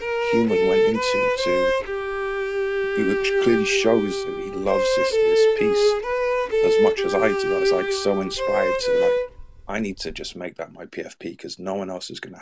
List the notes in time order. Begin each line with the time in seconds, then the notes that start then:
0.00 A#4
0.48 A4
0.94 B4
1.37 C5
1.85 G4
4.66 C5
5.11 A4
5.57 G#4
6.03 B4
6.51 A4
6.96 G4
8.36 C5
8.81 B4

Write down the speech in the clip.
human went into to which clearly shows that he loves this this piece as much as I do. I was like so inspired to like I need to just make that my PFP because no one else is going to